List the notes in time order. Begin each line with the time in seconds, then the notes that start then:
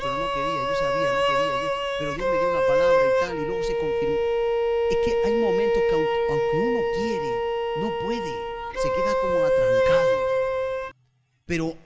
0.00 C#5
2.19 C5
3.28 A#4
8.74 C5